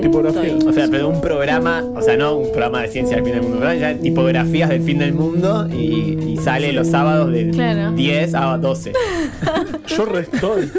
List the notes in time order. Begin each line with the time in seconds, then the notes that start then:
0.00 E4
0.46 D#4
1.00 C#4
1.49 B3
1.98 A3
2.99 B3
3.98 E3
5.74 D#3
6.74 E3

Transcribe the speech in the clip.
tipografía. O sea, pero un programa, o sea, no un programa de ciencia del fin del mundo, un programa ya tipografías del fin del mundo y, y sale los sábados de Claro. 10 a 12. Yo restoy.